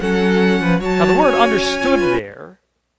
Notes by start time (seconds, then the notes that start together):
0.00 F#3 C#4 A4 F#5
0.61 F3 B4
0.79 F#3 F#4 C#5 A5
1.20 C#4 G#5
1.81 F4
1.99 B4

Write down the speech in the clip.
Now, the word understood there